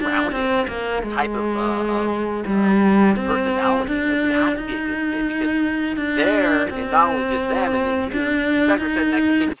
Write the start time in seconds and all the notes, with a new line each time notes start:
0.00 D4
0.31 C4
0.67 A#3
1.02 G#3
2.46 G3
3.16 C4
3.87 D4
4.56 D#4
5.96 D4
6.70 C4
8.12 D4
8.78 D#4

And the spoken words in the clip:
rounded type of uh, of uh, personality. You know, because it has to be a good fit. Because there, and not only just them, and then you, you guys are setting expectations